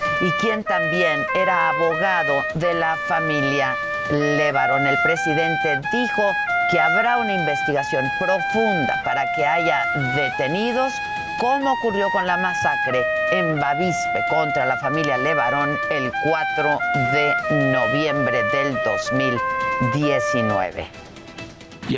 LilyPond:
\new Staff \with { instrumentName = "trumpet" } { \time 4/4 \tempo 4 = 93 d''4 dis''4 c''4 dis''4 | d''2~ d''8 dis''8 f''4 | g''4 gis''4 f''4 g''4 | gis''4 g''4 f''4. fis''8 |
gis''2 ais''4 gis''4 | dis''4 f''2 d''4~ | d''4 g''4 f''4 dis''4 | d''4 dis''8 d''8 c''4 d''4 | }